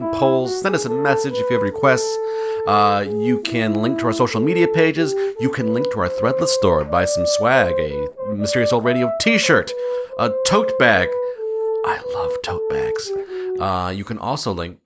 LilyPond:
\new Staff \with { instrumentName = "horn" } { \time 4/4 \tempo 4 = 140 e'4 fis'8 gis'8 a'4 b'4 | a'2. gis'4 | e'2 a'4. g'8~ | g'8 a'8 b'4 c''2 |
d''4. c''4 b'8 c''8 d''8~ | d''8 e''4 d''8 c''8 b'4 c''8~ | c''4. b'4 a'4. | b'4 a'4. g'8 fis'4 | }